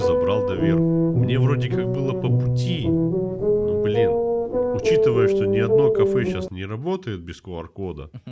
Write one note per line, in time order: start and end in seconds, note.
0.00 0.56 B3
0.58 1.13 E3
1.13 1.70 B2
1.71 2.26 F#3
2.26 2.83 B2
2.83 3.10 E3
3.10 3.38 F#3
3.40 3.93 G#3
3.93 4.50 A#3
4.52 4.80 B3
4.83 5.11 A3
5.13 5.68 G3
5.68 5.94 A3
5.94 6.22 G3
6.23 6.48 F#3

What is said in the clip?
забрал доверку. Мне вроде как было по пути. Ну, блин. Учитывая, что ни одно кафе сейчас не работает без QR-кода,